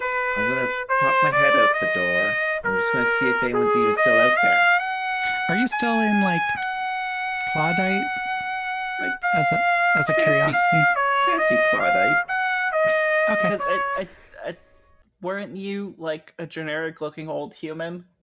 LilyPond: \new Staff \with { instrumentName = "trumpet" } { \time 4/4 \tempo 4 = 137 b'2 c''4 d''4 | dis''2 ais'2 | gis'4 dis''4 f''4 fis''4~ | fis''4 gis''2 fis''4~ |
fis''1~ | fis''4 f''2 dis''4 | f''4 cis''4 dis''4 f''4 | fis''4 dis''2 cis''4 | }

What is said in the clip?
I'm going to pop my head out the door. I'm just going to see if anyone's even still out there. Are you still in like Clawdite Like as a as a Fancy. curiosity? fancy Clawdite. Okay. because it, it, it, weren't you like a generic looking old human